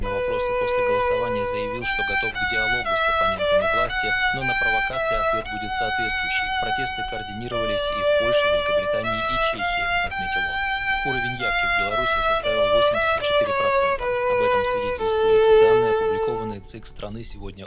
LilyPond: \new Staff \with { instrumentName = "violin" } { \time 4/4 \tempo 4 = 116 b'2.~ b'8 g''8~ | g''8 fis''4 e''4 d''8 e''8 fis''8~ | fis''8 g''4 e''4 fis''4.~ | fis''2~ fis''8 d''4.~ |
d''4. e''4 f''4 g''8~ | g''2 f''4 e''4 | d''4 e''8 d''8 cis''4 b'4~ | b'4 a'2. | }